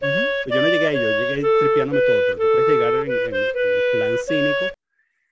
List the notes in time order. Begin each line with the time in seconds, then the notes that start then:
0.01 C#5
0.49 D5
0.92 C#5
1.40 A4
1.90 B4
2.37 A4
3.06 B4
3.31 C5
3.54 B4
4.27 C#5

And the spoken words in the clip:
Ujú. Pues yo no llegué ahí, yo llegué tripeándome todo, pero tú puedes llegar en, en, en plan cínico